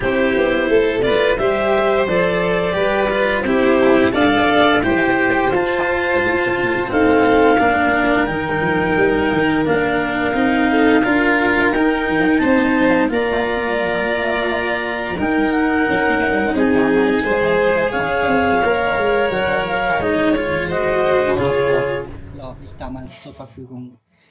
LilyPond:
<<
  \new Staff \with { instrumentName = "clarinet" } { \time 4/4 \tempo 4 = 87 c''4. d''8 e''4 d''4~ | d''4 c''4 f''4 g''4 | a''2 f''2 | g''2 f''2~ |
f''4 g''4 a''4 ais''4~ | ais''2 g''8 fis''4. | gis''2 f''2 | fis''8 f''8 dis''8 cis''8 dis''4 cis''4 | }
  \new Staff \with { instrumentName = "violin" } { \time 4/4 g'4 a'8 b'8 c''2 | b'4 g'4 d''4 c''4~ | c''2 a'4 ais'4~ | ais'2.~ ais'8 a'8 |
ais'2 c''4 d''4~ | d''2 ais'2 | gis'4 c''4 cis''2~ | cis''2 c''4 gis'4 | }
  \new Staff \with { instrumentName = "cello" } { \time 4/4 e'4. f'8 g'4 a'4 | g'8 f'8 e'4 a'4 g'4 | f'2 c'4 d'4 | dis'2 d'4 dis'4 |
f'4 dis'2 f'4~ | f'2 dis'2~ | dis'4 gis'2 ais'4~ | ais'4 dis'8 f'8 fis'4 f'4 | }
  \new Staff \with { instrumentName = "tuba" } { \time 4/4 c'8 b8 a4 g4 f4 | g4 c'4 d'4 e'4 | f'2 dis'4 ais4 | dis8 f8 g8 dis8 ais4 c'4 |
d'4 dis'4 c'4 ais4~ | ais2 dis'4 cis'4 | c'4 gis4 cis'8 c'8 ais8 gis8 | fis4 gis2 cis4 | }
>>